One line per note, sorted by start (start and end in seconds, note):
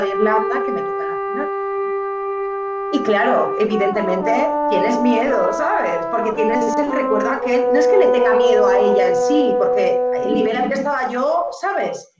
0.00 3.68 G4
3.69 3.94 F#4
3.94 4.21 E4
4.21 5.26 D4
5.28 6.33 E4
6.33 6.86 D4
6.88 7.38 C4
7.38 10.54 B3